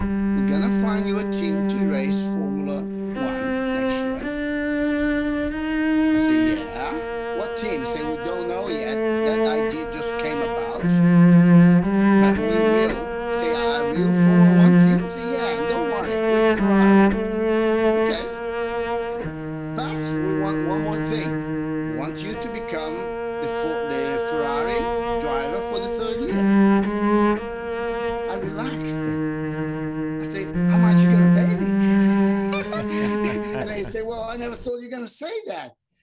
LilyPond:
\new Staff \with { instrumentName = "cello" } { \time 4/4 \tempo 4 = 57 g2. c'4 | d'4~ d'16 dis'4 ais4.~ ais16~ | ais16 a4 ais4 f4 g8 a16~ | a16 ais4 f4 ais4 a8 g16~ |
g16 a4 ais4 dis4.~ dis16~ | dis4~ dis16 ais2~ ais8.~ | ais4 g8 gis8 ais4 dis4~ | dis4 f4 g4 gis4 | }